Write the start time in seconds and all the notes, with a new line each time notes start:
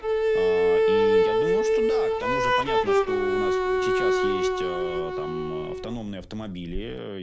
0.00 A4
2.21 B4
2.66 A4
2.86 G4
3.06 F#4